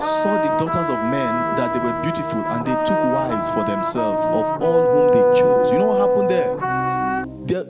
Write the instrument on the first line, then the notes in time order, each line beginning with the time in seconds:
trombone
0.00 D#4
0.66 E4
2.64 D#4
3.29 E4
3.95 D#4
4.60 B3
6.60 F#4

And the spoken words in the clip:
saw the daughters of men that they were beautiful and they took wives for themselves of all whom they chose. You know what happened there? There,